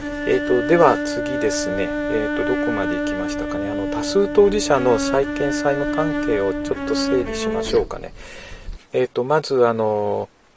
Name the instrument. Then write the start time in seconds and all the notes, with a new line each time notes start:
cello
0.00 D4
4.75 C#4
5.23 D4
6.75 C#4
7.24 A3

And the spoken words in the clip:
えっ、ー、と、では次ですね、えっ、ー、と、どこまで行きましたかね。あの、多数当事者の債権債務関係をちょっと整理しましょうかね。えっ、と、まず、あの、